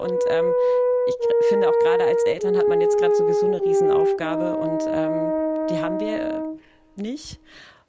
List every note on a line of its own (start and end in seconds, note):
0.00 1.19 B4
1.19 2.38 A#4
2.38 3.58 G#4
3.58 4.18 G4
4.18 6.58 D#4